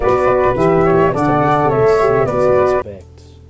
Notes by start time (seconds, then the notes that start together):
0.00 B3 F#4 B4 D5
0.55 E3 G4 E5
0.85 C#5
1.12 D3 A4 D5 F#5
1.69 A3 C#5 E5
2.00 G4
2.24 B3 F#4 B4 D5